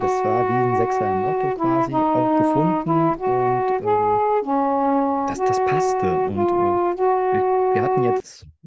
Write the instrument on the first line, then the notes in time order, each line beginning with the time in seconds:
saxophone
0.00 F#4
1.56 E4
1.89 D#4
2.84 E4
3.17 F#4
3.82 G#4
4.42 C#4
5.35 F#4
6.32 F4
6.94 F#4